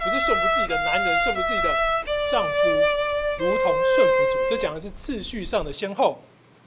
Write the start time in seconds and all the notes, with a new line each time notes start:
0.00 E5
0.69 F5
1.35 E5
2.06 D5
3.38 C5